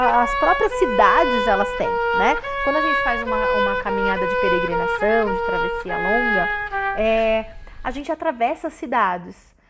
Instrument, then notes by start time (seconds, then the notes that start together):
oboe
0.00 B4
0.12 C#5
0.70 B4
1.82 A#4
2.42 C#5
3.25 B4
3.86 A#4
4.15 B4
4.71 A#4
4.99 G#4
5.25 A#4
5.88 G#4
6.70 G4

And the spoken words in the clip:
as próprias cidades elas têm, né? Quando a gente faz uma, uma caminhada de peregrinação, de travessia longa, é, a gente atravessa as cidades